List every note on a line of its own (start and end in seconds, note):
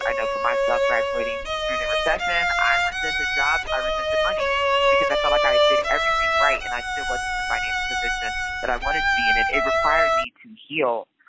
0.00 1.45 C#5
1.45 2.18 D#5
2.19 2.91 F5
2.91 3.64 F#5
3.67 4.38 D#5
4.38 5.10 C#5
5.10 5.83 D5
5.84 6.57 E5
6.60 8.79 F#5
8.81 9.53 G5
9.53 10.24 E5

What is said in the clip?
I know for myself graduating through the recession, I resented jobs, I resented money because I felt like I did everything right and I still wasn't in the financial position that I wanted to be in. And it required me to heal